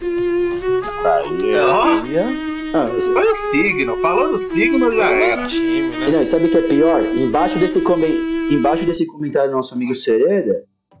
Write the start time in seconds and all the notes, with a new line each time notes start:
0.01 F4
0.61 F#4
0.81 G#4
1.24 F#4
1.82 E4
2.04 D#4
2.87 F#4
3.25 G#4
3.69 F#4
4.50 E4
4.91 F#4
5.34 B3
5.51 E4
5.92 D#4
6.13 E4
7.33 D#4
7.74 E4